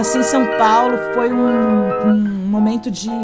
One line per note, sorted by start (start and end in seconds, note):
0.00 1.29 D#3
0.00 1.31 D#4
0.00 1.29 G4
0.00 0.86 D#5
0.86 1.29 A#4
1.29 2.15 G#2
1.29 2.18 B3
1.29 2.16 D#4
1.29 2.16 G#4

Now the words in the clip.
assim, São Paulo foi um, um momento de